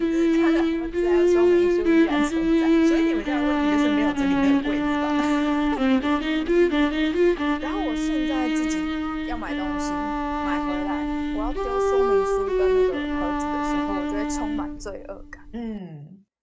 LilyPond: \new Staff \with { instrumentName = "viola" } { \time 4/4 \tempo 4 = 130 e'2 f'2 | e'8 d'8 e'2 d'4~ | d'4 cis'4 d'2~ | d'8 c'8 d'8 dis'8 f'8 d'8 dis'8 f'8 |
d'8 dis'2.~ dis'8~ | dis'8 d'2.~ d'8~ | d'4 g'2 fis'4 | d'1 | }